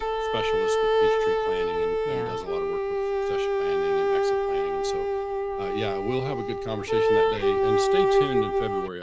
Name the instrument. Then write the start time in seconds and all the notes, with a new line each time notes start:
violin
0.00 A4
2.44 G4
6.87 A4
7.40 G4